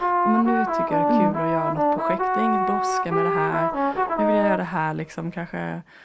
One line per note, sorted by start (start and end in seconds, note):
0.00 0.44 F4
0.45 0.67 F#4
0.67 0.89 E4
0.89 1.33 D4
1.33 1.76 E4
1.76 1.98 D4
1.98 2.19 E4
2.19 3.07 F#4
3.10 3.51 G4
3.51 3.73 E4
3.73 3.95 C#4
3.95 4.06 F#4
4.08 4.17 E4
4.17 4.61 D#4